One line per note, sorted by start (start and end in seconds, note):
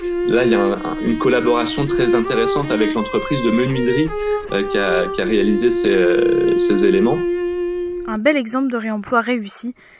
0.00 0.74 F4
0.77 1.87 D#4
1.87 2.24 F4
2.24 2.61 G4
2.63 2.95 D#4
2.95 3.69 C5
3.73 4.07 A#4
4.07 4.44 G#4
4.49 5.21 G4
5.21 8.16 F4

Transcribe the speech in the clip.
là il y a une collaboration très intéressante avec l'entreprise de menuiserie qui a, réalisé ces, ces éléments. Un bel exemple de réemploi réussi